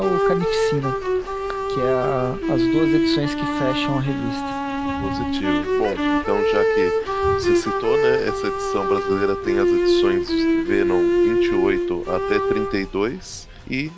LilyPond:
\new Staff \with { instrumentName = "viola" } { \time 4/4 \tempo 4 = 149 g'4 a'4 g'8 fis'8 g'4~ | g'2 e'2 | d'2 cis'2~ | cis'4. d'8 fis'8 b'16 d'8. a'8~ |
a'4. g'4 f'8 g'8 a'8~ | a'8 g'2. f'8~ | f'4. e'4 f'4.~ | f'2 g'2 | }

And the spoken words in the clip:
o Carnificina, que é a, as duas edições que fecham a revista. Positivo. Bom, então já que você citou, né, essa edição brasileira tem as edições Venom 28 até 32 e